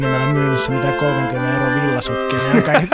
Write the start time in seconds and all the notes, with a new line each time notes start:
0.00 A3 A4 C5 E5
0.32 G4 B4
0.68 F4 C5 F5
1.02 E4
1.33 B3 D4 D5 G5
2.01 C4 G4 C5 D#5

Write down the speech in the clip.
nimellä myynnissä mitään 30 euroa villasukkia, niin ainakaan